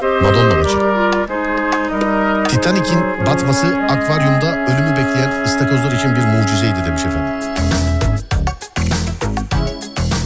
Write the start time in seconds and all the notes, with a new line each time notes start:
0.00 C4 G4 C5 D#5
0.63 G3 A#4 D5
0.94 F4
1.27 G#3 D#4 G#4 C5
1.88 G3 A#4 D#5
2.51 G#3 G#4 C5
2.86 F#3
3.16 F3 C#4 C#5
3.50 C#3
3.80 G#3 D#5
4.11 C4
4.40 C#3 C#4 E5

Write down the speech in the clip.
Evet. Madonna bacı. Titanic'in batması akvaryumda ölümü bekleyen ıstakozlar için bir mucizeydi demiş efendim.